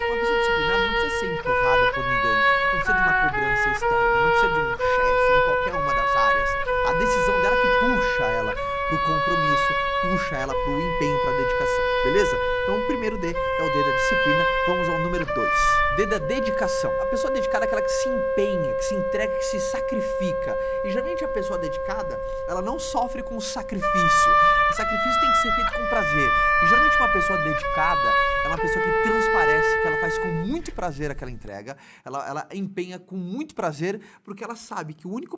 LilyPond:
\new Staff \with { instrumentName = "oboe" } { \time 4/4 \tempo 4 = 63 ais'4. b'8 cis''4 fis'8 gis'8 | ais'4 b'4 cis''4 b'4~ | b'4 cis''2 b'4~ | b'2 c''2 |
d''4 c''2.~ | c''1~ | c''4 d''4 e''4 d''4~ | d''4 cis''4 a'2 | }